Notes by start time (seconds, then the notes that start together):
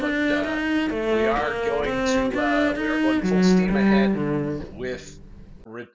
0.00 D4
0.44 D#4
0.90 A3
1.37 A#3
1.84 C4
2.33 D4
2.75 D#4
3.22 F#3
3.69 G3
4.14 D3